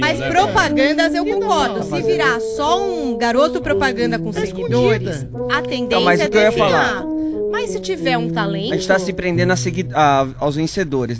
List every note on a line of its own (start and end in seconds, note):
0.00 0.66 C#4
0.66 1.30 D4
1.30 1.96 G3
1.98 2.64 A3
2.65 3.32 A#3
3.32 3.65 B3
3.68 3.98 G3
3.98 4.32 E3
4.34 4.67 F#3
4.67 5.33 B2
5.34 5.97 B3
5.97 6.31 G#3
6.32 6.65 A#3
6.66 6.98 B3
6.98 7.32 D#4
7.32 7.66 G#3
7.66 7.97 F#3
7.97 8.64 E3
8.66 9.32 F#3
9.34 10.00 B2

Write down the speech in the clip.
Mas né? propagandas eu Quem tá concordo. Se fazendo? virar só um garoto propaganda com Tá seguidores, escondida. a tendência Então, mas é o que eu ia falar? Mas se tiver um talento. A gente tá se prendendo a segui- a- aos vencedores,